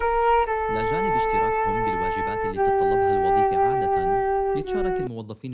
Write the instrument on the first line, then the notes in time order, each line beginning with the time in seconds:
flute
0.00 A#4
0.46 A4
2.55 G4
4.62 F#4